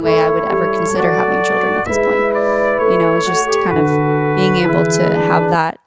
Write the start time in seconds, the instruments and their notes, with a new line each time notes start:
0.00 tuba A3, trombone E4, horn A4, trumpet C#5
0.48 tuba G3
0.90 tuba F#3
0.96 trombone F#4, trumpet D5
1.85 tuba G#3, trombone E4, horn B4, trumpet E5
2.33 trumpet D5
2.77 tuba A3, trumpet C#5
3.25 trombone F#4, horn A4
3.47 trombone G4
3.69 tuba D3, trombone F#4, trumpet B4
4.61 tuba E3, trombone E4, horn G#4
5.12 trombone D4